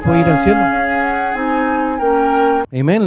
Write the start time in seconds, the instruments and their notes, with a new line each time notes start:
0.00 bassoon C#3, clarinet C#4, oboe G#4, flute F5
0.70 bassoon C#4
1.02 flute F#5
1.33 bassoon C4, clarinet D#4, flute G#5
1.98 bassoon A#3, clarinet C#4, oboe A#4, flute G5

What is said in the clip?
puede ir al cielo? Amén,